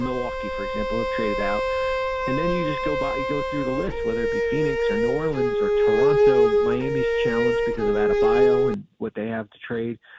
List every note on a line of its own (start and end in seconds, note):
0.00 3.87 C5
3.90 5.34 A#4
5.34 6.79 G#4
6.80 7.77 A#4
7.78 8.74 G#4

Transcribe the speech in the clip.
Milwaukee, for example, have traded out. And then you just go by, you go through the list, whether it be Phoenix or New Orleans or Toronto. Miami's challenged because of Adebayo and what they have to trade.